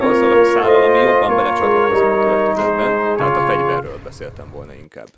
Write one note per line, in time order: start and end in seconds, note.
0.00 0.32 C4
0.00 0.64 F4
0.00 0.63 A#4
0.00 0.64 C#5
0.33 0.63 A#3
0.63 1.27 A3
0.63 1.90 F4
0.63 1.28 C5
0.63 1.28 D#5
1.28 1.60 A#3
1.28 2.56 A#4
1.28 2.56 C#5
1.60 1.92 G#3
1.91 2.55 G3
1.91 3.19 D#4
2.56 3.19 G#3
2.56 3.84 G#4
2.56 3.16 C5
3.16 3.83 C#3
3.16 3.84 F4
3.16 3.80 C#5